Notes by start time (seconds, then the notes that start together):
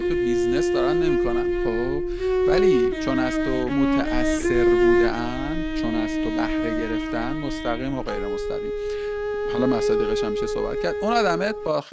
0.00 F4
2.19 F#4
2.92 D#4
3.68 C#4
4.04 D#4
4.42 F4
5.12 D#4
8.07 G#4